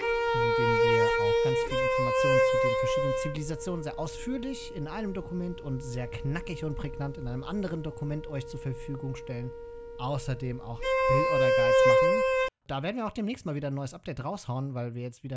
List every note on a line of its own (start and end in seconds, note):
0.00 1.67 A#4
1.69 3.35 C5
3.35 10.83 A#4
10.83 12.48 C5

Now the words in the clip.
indem wir auch ganz viel Informationen zu den verschiedenen Zivilisationen sehr ausführlich in einem Dokument und sehr knackig und prägnant in einem anderen Dokument euch zur Verfügung stellen. Außerdem auch Bildorder-Guides machen da werden wir auch demnächst mal wieder ein neues Update raushauen, weil wir jetzt wieder